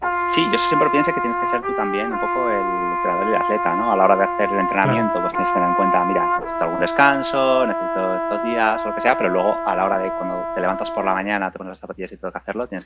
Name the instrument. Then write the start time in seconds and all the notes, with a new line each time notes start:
trombone
0.02 F4
1.62 G4
2.12 F4
4.80 E4
5.34 F4
6.41 E4